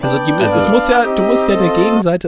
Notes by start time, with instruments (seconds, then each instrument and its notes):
0.00 bassoon B3, trombone D4, violin D5, clarinet G5
0.50 clarinet F5
1.01 bassoon C4, trombone D#4, violin G4, clarinet D#5
1.53 trombone F4, violin A4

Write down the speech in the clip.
Also, die, also es muss ja, du musst ja der Gegenseite